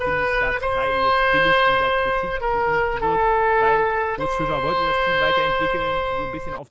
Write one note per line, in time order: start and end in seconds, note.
0.00 0.60 B4
0.61 2.40 C5
2.40 3.00 A#4
3.00 4.18 A4
4.18 6.58 C5